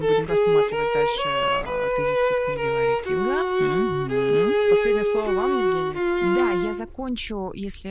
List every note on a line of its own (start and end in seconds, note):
0.00 0.23 A4
0.28 0.71 G#4
0.71 1.17 A#4
1.17 1.63 C#5
1.65 2.56 B4
2.56 3.02 A#4
3.05 4.08 F#4
4.08 5.25 G#4
5.26 5.94 F#4
5.94 6.87 F4